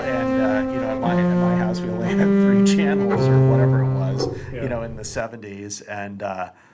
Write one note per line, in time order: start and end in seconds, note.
0.00 1.04 C4
1.04 2.07 F3
2.07 3.12 G3
3.14 4.20 C3